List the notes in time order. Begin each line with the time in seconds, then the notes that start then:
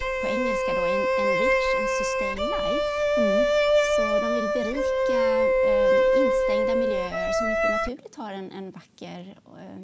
0.00 C5
2.37 D5
4.75 C5
7.11 E5